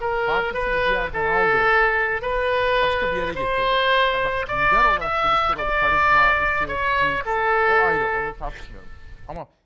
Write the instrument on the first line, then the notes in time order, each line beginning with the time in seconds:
oboe
0.00 A#4
0.54 B4
1.13 A4
2.21 B4
3.35 C5
4.47 D5
4.99 E5
5.57 D5
6.67 C#5
7.25 A4